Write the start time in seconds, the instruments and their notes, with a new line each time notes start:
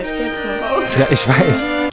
0.00 cello D#4, viola A#4, violin D#5 G5
0.35 cello D4
0.63 cello C4, viola C5
0.99 cello A#3
1.27 cello A3, viola C4, violin F5
1.57 cello B3, viola D4, violin D5